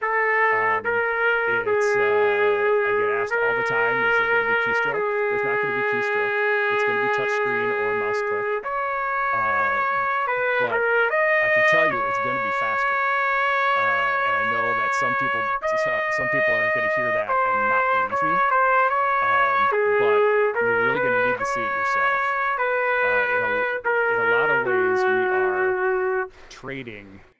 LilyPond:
\new Staff \with { instrumentName = "trumpet" } { \time 4/4 \tempo 4 = 73 a'4 ais'4 gis'2 | ais'2 gis'2~ | gis'2~ gis'8 cis''4.~ | cis''8 b'8 ais'8 dis''4 cis''4.~ |
cis''2. dis''4~ | dis''4 c''4 cis''8 c''8 cis''4 | gis'4 ais'8 b'8 cis''4. b'8~ | b'4 ais'4 fis'2 | }